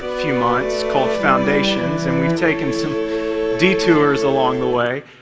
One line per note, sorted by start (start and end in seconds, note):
0.00 0.60 B3
0.00 1.19 F#4
0.00 2.36 B4
0.00 2.40 D5
0.60 1.19 A3
1.19 1.79 G3
1.19 4.79 E4
1.80 2.40 E3
2.36 4.79 A3
2.36 4.76 A4
2.36 4.79 C#5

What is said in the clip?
few months called Foundations, and we've taken some detours along the way.